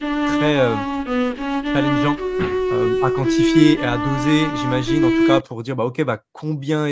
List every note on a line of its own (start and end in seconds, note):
0.01 0.53 D4
0.53 1.06 C#4
1.06 1.33 B3
1.37 1.63 C#4
1.63 2.17 D4
2.18 3.23 F#4
3.23 3.76 E4
3.76 4.84 D4
4.87 5.41 E4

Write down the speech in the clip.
très challengeant à quantifier et à doser, j'imagine, en tout cas pour dire bah, ok, bah, combien